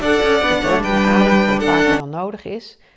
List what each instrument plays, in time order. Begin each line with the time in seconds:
0.00 cello D4, viola A4, violin D5 F#5
0.23 cello C#4
0.41 cello B3, viola D4
0.62 cello A3, violin C#5
0.83 cello G3, violin B4 G5
1.59 cello D4, violin A4 F#5
1.83 viola C#4